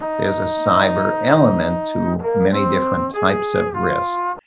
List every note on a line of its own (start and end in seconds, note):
0.00 2.19 D#4
2.20 2.51 A#3
2.51 3.13 C4
3.13 3.74 G#4
3.74 4.36 F4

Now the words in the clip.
there's a cyber element to many different types of risk.